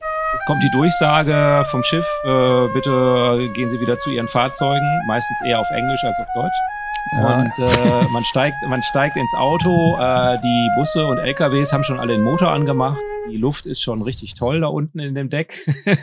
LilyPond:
\new Staff \with { instrumentName = "flute" } { \time 4/4 \tempo 4 = 144 dis''4 g''4 f''4 dis''4 | d''2 c''2 | cis''2. f''4 | gis''4 f''2 fis''4 |
gis''2 ais''2 | gis''2 ais''4 gis''4 | fis''4 f''4 dis''4 cis''4 | dis''8 cis''8 c''4 ais'4 gis'4 | }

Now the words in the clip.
es kommt die Durchsage vom Schiff, äh, bitte gehen Sie wieder zu Ihren Fahrzeugen, meistens eher auf Englisch als auf Deutsch. Ja. Und äh, man steigt, man steigt ins Auto. Äh, die Busse und LKWs haben schon alle den Motor angemacht. Die Luft ist schon richtig toll da unten in dem Deck.